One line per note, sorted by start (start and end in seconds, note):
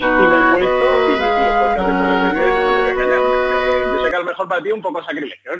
0.00 0.57 B2
0.00 0.28 D#4
0.00 0.58 F#4
0.00 0.29 B4
0.28 0.57 E4
0.28 0.58 C#5
0.58 0.88 B3
0.58 1.18 F#4
0.58 1.76 B4
0.58 1.19 D#5
0.89 1.17 A#3
1.17 1.76 G#3
1.17 1.77 G#4
1.17 1.76 F5
1.76 2.35 F#3
1.76 2.35 C#4
1.76 2.34 A#4
1.76 2.94 F#5
2.34 2.93 A#3
2.34 4.11 F#4
2.34 2.93 C#5
2.93 4.11 B3
2.93 4.11 B4
2.93 4.11 D#5